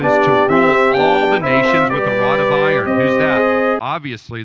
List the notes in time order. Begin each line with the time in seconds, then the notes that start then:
0.00 B3 D4 G4 D5
0.48 C4 E5
0.94 B3 D4 G5
1.40 C4 E4 C5 E5
1.66 F4
1.89 G3 G4 B4 D5
2.85 C4 C5 D#5
3.34 G#4